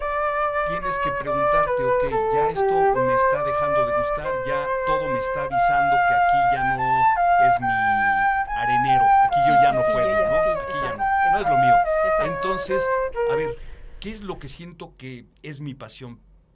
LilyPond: \new Staff \with { instrumentName = "flute" } { \time 4/4 \tempo 4 = 142 d''2 cis''4 d''4 | b'4 a'4 g'4 c''4 | d''2 c''2~ | c''4 f''2~ f''8 g''8 |
a''4 f''4 g''2 | gis''4 g''4 f''4 dis''4~ | dis''4 cis''4 g''4 f''4 | dis''4 cis''4 c''4 ais'4 | }